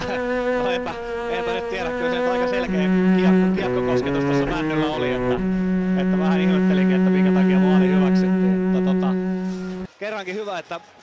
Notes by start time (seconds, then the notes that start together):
0.00 B3
0.89 A#3
1.78 B3
2.67 F#3
3.60 B2
4.02 C#3
4.50 D#3
4.92 B2
5.37 F#3